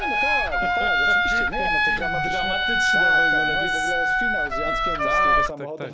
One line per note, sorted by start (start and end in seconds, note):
0.00 0.50 G#5
0.51 1.51 F5
1.51 2.00 G#5
2.00 4.50 F#5
4.50 4.99 E5
4.99 5.49 D5